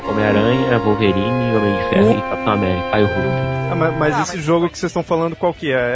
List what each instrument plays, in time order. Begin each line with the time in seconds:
0.00 double bass C#4, trombone F4, horn A#4, oboe A#5
1.03 double bass G#3, horn C5, oboe G#5
1.56 double bass A#3
2.06 double bass C4, oboe G5
3.12 double bass C3, trombone E4
3.62 horn A#4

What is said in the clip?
Homem-Aranha, Wolverine, Homem de Ferro e Capitão América. Aí o Hulk. Ah, mas, mas Ah, esse mas- jogo que vocês estão falando, qual que é?